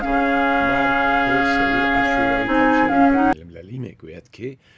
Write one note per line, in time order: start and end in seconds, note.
0.00 2.01 C#3
0.00 2.44 C#4
0.00 3.33 G#4
0.00 2.44 F5
2.01 2.45 C#4
2.44 2.89 C4
2.44 2.88 D#4
2.44 2.87 G#5
2.87 3.10 C#4
2.87 3.33 C#4
2.87 3.10 F5
3.12 3.33 D#4
3.12 3.33 F#5